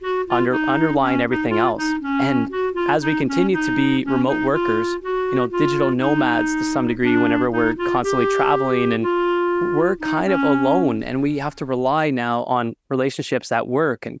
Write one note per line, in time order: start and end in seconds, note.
0.00 0.25 F#4
0.27 0.48 F4
0.48 0.98 D#4
1.00 1.25 C#4
1.28 1.47 D#4
1.47 1.72 F4
1.75 2.00 D#4
2.00 2.49 C#4
2.49 2.73 F#4
2.73 2.98 F4
2.99 3.24 D#4
3.25 3.50 C#4
3.51 4.01 D#4
4.02 4.25 C#4
4.25 4.50 D#4
4.51 5.01 F4
5.01 5.49 F#4
5.49 5.97 F4
5.97 6.97 D#4
7.02 7.49 D4
7.49 7.74 D#4
7.76 8.01 F4
8.01 9.00 G4
9.00 9.98 F4
9.98 10.23 D#4
10.23 10.98 C#4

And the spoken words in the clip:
under underlying everything else. And as we continue to be remote workers, you know, digital nomads to some degree whenever we're constantly traveling and we're kind of alone and we have to rely now on relationships at work and